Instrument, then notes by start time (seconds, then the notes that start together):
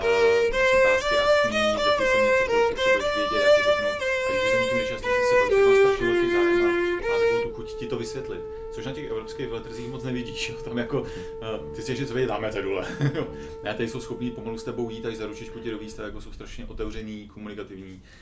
violin
0.01 A#4
0.52 C5
1.00 D5
1.51 D#5
1.77 D5
1.98 C5
2.47 A#4
2.77 C5
3.00 D5
3.99 C5
5.02 B4
5.49 G4
6.00 F4
7.02 A#4
7.50 A4